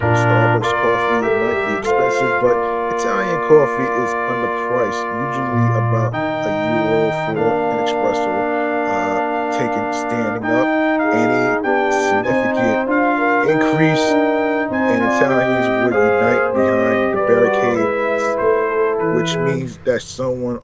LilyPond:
<<
  \new Staff \with { instrumentName = "trumpet" } { \time 4/4 \tempo 4 = 98 ais'4 d''4 e''4 f''4 | d''1~ | d''2 g''2 | f''1~ |
f''4 g''4 f''4 g''4 | gis''8 g''8 f''4 g''2 | gis''4 g''4 f''4 dis''4 | d''4 e''4 c''4 b'4 | }
  \new Staff \with { instrumentName = "horn" } { \time 4/4 f'4 ais'2 c''4 | ais'1~ | ais'1~ | ais'1~ |
ais'2 gis'4 g'4 | c''4. ais'2~ ais'8 | c''8 d''8 dis''4 c''2 | b'2~ b'8 a'4 gis'8 | }
  \new Staff \with { instrumentName = "trombone" } { \time 4/4 d'4 f'4 g'4 f'4~ | f'1~ | f'2 dis'2 | d'1~ |
d'4 dis'2 d'4 | dis'4 f'4 dis'2~ | dis'8 f'8 g'4 gis'4 g'4~ | g'8 fis'8 e'2. | }
  \new Staff \with { instrumentName = "tuba" } { \time 4/4 ais,4 ais4 a8 g8 a4 | ais1~ | ais4 ais,4 dis2 | ais1~ |
ais4 dis'2 b4 | c'4 d'4 dis'4 d'4 | c'2 gis8 ais8 c'4 | g4 gis4 a4 e4 | }
>>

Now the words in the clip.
Starbucks coffee might be expensive, but Italian coffee is underpriced, usually about a euro for an espresso. Uh, taken standing up, any significant increase, and Italians would unite behind the barricades which means that someone